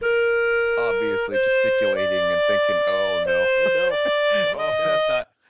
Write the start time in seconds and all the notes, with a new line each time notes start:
0.01 A#4
1.31 C5
1.95 D5
3.25 C5
3.90 D5
4.57 D#5